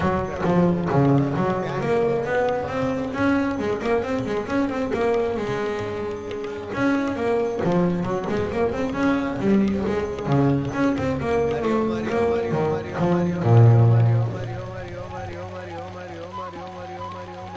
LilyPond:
\new Staff \with { instrumentName = "double bass" } { \time 4/4 \tempo 4 = 134 fis4 f4 cis4 fis4 | ais4 b4 c'4 cis'4 | gis8 ais8 c'8 gis8 cis'8 c'8 ais4 | gis2. cis'4 |
ais4 f4 fis8 gis8 ais8 c'8 | cis'4 g4 gis4 cis4 | cis'8 c'8 ais4 a4 ais4 | dis4 f4 ais,2 | }